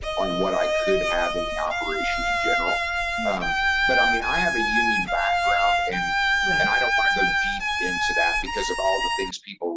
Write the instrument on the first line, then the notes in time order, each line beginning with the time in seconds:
violin
0.02 D#5
1.70 F5
3.41 G5
4.21 G#5
5.07 F5
5.91 G5
7.59 G#5
8.45 A#5